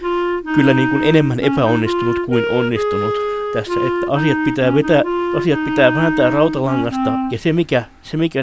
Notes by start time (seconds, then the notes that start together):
0.00 F4
0.42 D#4
1.38 C#4
1.62 D#4
1.82 F4
2.28 A#4
2.72 G#4
3.66 F4
4.11 D#4
4.59 C#4
4.80 D#4
5.02 F4
5.49 D#4
6.63 C#4
6.88 C4